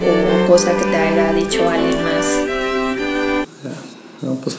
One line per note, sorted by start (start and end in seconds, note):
0.00 0.50 F#3
0.00 1.48 D4
0.00 0.49 A4
0.00 0.25 D5
0.27 0.50 C5
0.50 1.48 G3
0.50 1.75 G4
0.50 1.48 B4
1.49 2.00 A3
1.49 1.99 C4
1.49 1.74 A4
1.75 1.98 F#4
1.75 2.47 D5
1.98 2.47 B3
1.98 2.48 D4
1.98 3.45 G4
2.47 2.97 C4
2.47 2.98 C4
2.47 2.96 E5
2.97 3.45 B3
2.97 3.45 D4
2.97 3.45 G5